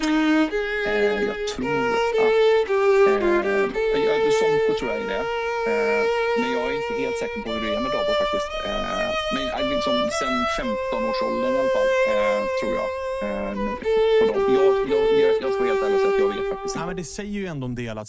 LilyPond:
\new Staff \with { instrumentName = "violin" } { \time 4/4 \tempo 4 = 113 dis'4 gis'2 ais'4 | a'4 g'4 f'8 g'8 a'4~ | a'4 ais'2.~ | ais'2 d''2 |
dis''2 d''4 e''4 | c''1~ | c''4. b'8 a'4 g'4 | a'4 g'2. | }